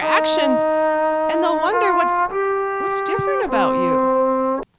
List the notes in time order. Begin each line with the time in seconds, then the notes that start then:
0.01 D#4
1.72 F4
2.30 G4
3.47 C4